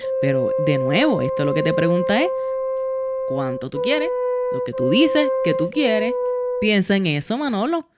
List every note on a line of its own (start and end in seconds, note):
0.00 3.72 C5
3.72 4.72 B4
4.72 5.72 C5
5.73 6.73 B4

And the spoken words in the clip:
Pero de nuevo, esto lo que te pregunta es, ¿cuánto tú quieres? Lo que tú dices que tú quieres, piensa en eso, Manolo.